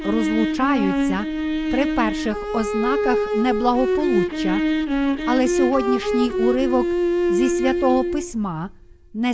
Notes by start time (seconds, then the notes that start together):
0.00 D#4
0.58 C#4
1.18 D#4
2.30 G#4
3.75 F#4
4.00 F4
4.31 D#4
4.87 C#4
5.18 D#4
5.43 F4
5.73 G4
6.01 G#4
6.29 F#4
6.58 F4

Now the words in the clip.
розлучаються при перших ознаках неблагополуччя, але сьогоднішній уривок зі святого письма не